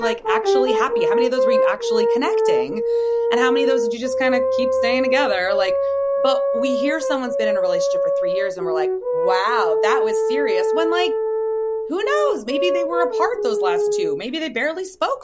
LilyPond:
\new Staff \with { instrumentName = "horn" } { \time 4/4 \tempo 4 = 135 ais'8 a'8 g'8 a'8 ais'4 c''4 | ais'4 a'4 ais'2~ | ais'4 c''2.~ | c''16 cis''2.~ cis''8 c''16~ |
c''16 cis''2. fis'8.~ | fis'16 b'4 a'2~ a'8.~ | a'2. gis'4 | cis''4 b'8 a'8 gis'2 | }